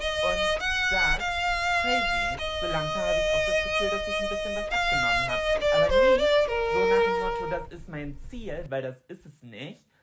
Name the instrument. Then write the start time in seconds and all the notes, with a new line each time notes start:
violin
0.00 D#5
0.60 F#5
1.19 F5
2.38 D#5
4.70 F5
5.28 D#5
5.61 D5
5.89 C5
6.18 D5
6.47 A#4